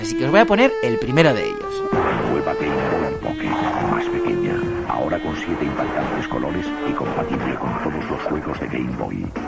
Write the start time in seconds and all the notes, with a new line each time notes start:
0.00 E4
0.51 A4
1.08 G#4
1.61 G4
2.15 A4
3.21 D#4
3.77 F4
4.87 D#4
6.46 D4
7.00 A#3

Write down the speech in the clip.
Así que os voy a poner el primero de ellos. Nueva Game Boy Pocket, más pequeña, ahora con siete impactantes colores y compatible con todos los juegos de Game Boy.